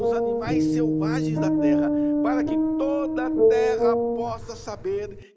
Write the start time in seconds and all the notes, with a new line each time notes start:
0.00 A#3
0.46 D#3
1.35 D#4
1.57 D4
2.46 D#4
3.37 A3
3.78 A#3